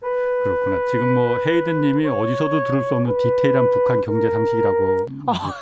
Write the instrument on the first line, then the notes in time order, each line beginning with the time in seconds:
horn
0.02 B4
2.03 C#5
3.06 B4
4.07 A#4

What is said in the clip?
그렇구나. 지금 뭐 헤이든 님이 어디서도 들을 수 없는 디테일한 북한 경제 상식이라고 아.